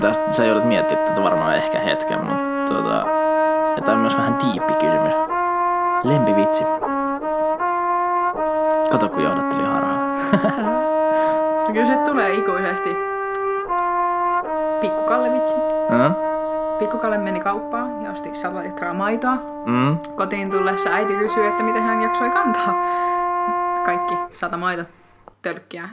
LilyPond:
\new Staff \with { instrumentName = "trombone" } { \time 4/4 \tempo 4 = 79 dis'2. cis'4 | dis'4 cis'4 dis'4 f'4 | dis'4 cis'8 dis'8 f'4 dis'4 | cis'2 dis'4. d'8 |
g'2 f'4 dis'4~ | dis'2. d'4~ | d'2. g'4 | f'1 | }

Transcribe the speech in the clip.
tästä, sä joudut miettimään tätä varmaan ehkä hetken, mutta tota, tää on myös vähän diippi kysymys. Lempivitsi. Kato, kun johdatteli harhaa. Kyllä se tulee ikuisesti. Pikkukallevitsi. Mm? Pikkukalle meni kauppaan ja osti 100 litraa maitoa. Mm? Kotiin tullessa äiti kysyi, että miten hän jaksoi kantaa kaikki sata maitotölkkiä.